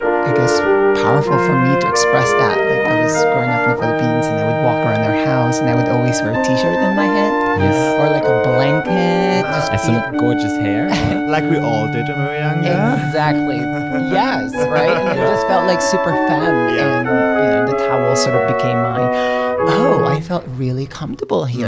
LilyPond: <<
  \new Staff \with { instrumentName = "trumpet" } { \time 4/4 \tempo 4 = 95 ais'2 c''4 d''4 | dis''4 f''4 g''2~ | g''2 a''2 | g''4 fis''4 g''2 |
fis''1~ | fis''2. gis''4 | a''2 gis''4 fis''4 | e''2 dis''4 cis''4 | }
  \new Staff \with { instrumentName = "horn" } { \time 4/4 f'4 g'8 ais'4 c''8 ais'4~ | ais'1~ | ais'2 c''4 ais'4~ | ais'4 c''4 g'4 a'4~ |
a'1~ | a'2. b'4 | cis''2 b'8 cis''8 dis''4 | cis''2 b'2 | }
  \new Staff \with { instrumentName = "trombone" } { \time 4/4 d'2 f'2 | ais8 dis'4 d'8 dis'2~ | dis'2. f'4 | dis'2 d'4 e'4 |
d'1~ | d'1 | e'4. fis'8 gis'4 a'8 gis'8~ | gis'4 fis'2 gis'4 | }
  \new Staff \with { instrumentName = "tuba" } { \time 4/4 ais8 a8 g4 f4 ais8 gis8 | g8 dis8 ais4 dis2 | dis'4 d'4 c'4 d'4 | dis'4 a4 b4 cis'4 |
d'2 d2~ | d4 d'4 c'4 b4 | a8 b8 cis'8 dis'8 e'4 c'4 | cis'8 b8 ais4 b4 e4 | }
>>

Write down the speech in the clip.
I guess, powerful for me to express that. Like I was growing up in the Philippines and I would walk around their house and I would always wear a t-shirt on my head. Yes. Or like a blanket. Just And some gorgeous hair. or- Like we all did when we were younger. Exactly. yes, right? And it just felt like super femme. Yeah. And, you know, the towel sort of became my, oh, I felt really comfortable here.